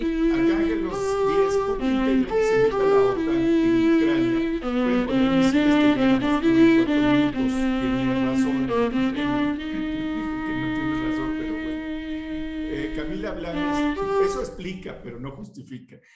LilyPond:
\new Staff \with { instrumentName = "viola" } { \time 4/4 \tempo 4 = 133 e'2 g'2 | c'4 a'4 g'4 e'4~ | e'2~ e'16 b4 c'8.~ | c'16 d'4 c'8 d'8 e'4 d'8.~ |
d'16 c'2. ais8 c'16~ | c'16 d'4 dis'2~ dis'8.~ | dis'1~ | dis'2 d'4 g'4 | }